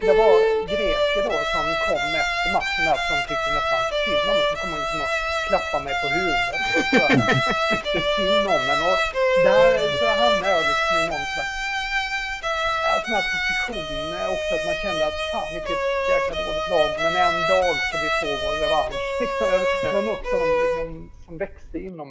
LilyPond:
\new Staff \with { instrumentName = "violin" } { \time 4/4 \tempo 4 = 92 a'4 d''4 e''4 f''4 | g''8 f''8 e''4 d''4 e''4~ | e''4 f''4 g''4 e''4 | d''4 e''4 c''4 d''4 |
e''4 g''2 e''4 | fis''4 dis''2. | cis''4 dis''4 e''4 fis''8 e''8 | dis''4 cis''2 b'4 | }